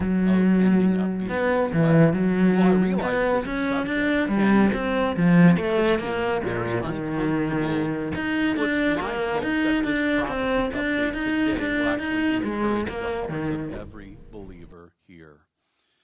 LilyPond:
\new Staff \with { instrumentName = "cello" } { \time 4/4 \tempo 4 = 140 fis2. b4 | e4 fis2 b4 | cis'4 d'4 g4 c'4 | f4 a4 ais4 ais,4 |
dis2. dis'4 | d'4 ais4 dis'4 d'4 | c'4 d'4 dis'4 d'4 | dis'4 gis4 ais4 dis4 | }